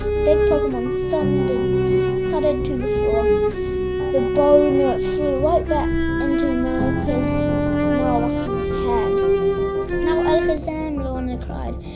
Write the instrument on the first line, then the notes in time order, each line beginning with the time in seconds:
viola
0.00 G#4
0.71 F#4
2.80 G#4
3.53 F#4
5.66 E4
7.06 D4
8.46 G4
9.88 F4